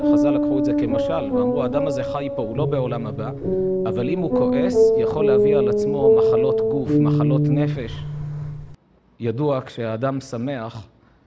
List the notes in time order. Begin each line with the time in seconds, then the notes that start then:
0.00 D4
0.88 C#4
1.31 B3
1.71 C#4
2.56 C#3
3.44 F#3
4.30 B3
4.72 A3
5.16 G#3
5.99 A3
6.86 D3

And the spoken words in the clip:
חז"ל לקחו את זה כמשל ואמרו, האדם הזה חי פה, הוא לא בעולם הבא, אבל אם הוא כועס, יכול להביא על עצמו מחלות גוף, מחלות נפש. ידוע, כשהאדם שמח,